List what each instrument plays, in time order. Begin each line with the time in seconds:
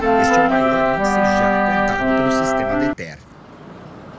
0.00 bassoon A3, clarinet C4, oboe A4, flute F5
0.28 bassoon B3
0.49 bassoon C4, oboe G4, flute E5
0.97 bassoon G3, clarinet B3, flute D5
1.98 bassoon C3, clarinet C4, flute E5
2.70 clarinet D4